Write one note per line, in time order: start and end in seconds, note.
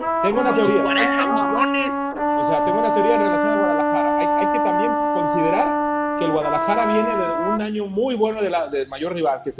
0.00 0.30 E4
0.34 2.16 C#4
2.16 6.40 D4
6.41 7.60 E4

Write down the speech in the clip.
Tengo una somos teoría. 40 millones. O sea, tengo una teoría en relación a Guadalajara. Hay, hay que también considerar que el Guadalajara viene de un año muy bueno de del mayor rival, que es